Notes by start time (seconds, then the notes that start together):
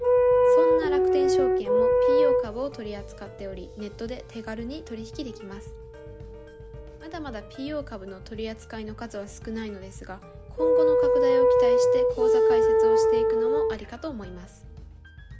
0.00 B4
0.81 F#4
1.65 B4
2.46 A4
10.57 B4
12.16 A4